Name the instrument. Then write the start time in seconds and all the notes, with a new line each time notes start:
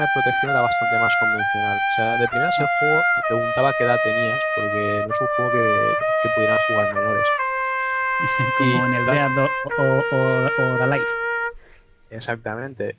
trumpet
0.00 G5
0.47 F5
1.38 G5
2.31 F5
3.22 D#5
5.09 D5
6.00 D#5
6.94 D5
7.38 C5
9.69 A#4